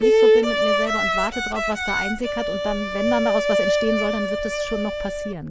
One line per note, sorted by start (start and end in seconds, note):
0.01 0.43 A4
0.43 0.86 D5
0.86 1.31 E5
1.31 1.54 F#5
1.55 1.74 E5
1.74 2.19 F#5
2.23 5.33 D5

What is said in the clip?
nicht so bin mit mir selber und warte drauf, was da einsickert und dann, wenn dann daraus was entstehen soll, dann wird das schon noch passieren, mhm.